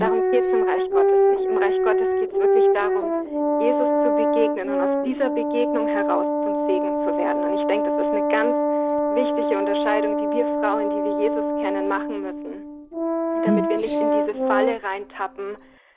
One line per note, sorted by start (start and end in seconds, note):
0.01 0.90 F#4
0.90 1.36 G4
1.36 2.28 F#4
2.32 2.78 G4
2.78 3.01 F#4
3.01 3.24 E4
3.24 4.61 D4
4.61 5.07 C#4
5.10 12.91 D4
12.91 13.83 E4
13.85 14.31 D4
14.32 14.78 C4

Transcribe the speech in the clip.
darum geht es im Reich Gottes nicht. Im Reich Gottes geht es wirklich darum, Jesus zu begegnen und aus dieser Begegnung heraus zum Segen zu werden. Und ich denke, das ist eine ganz wichtige Unterscheidung, die wir Frauen, die wir Jesus kennen, machen müssen, damit mhm. wir nicht in diese Falle reintappen.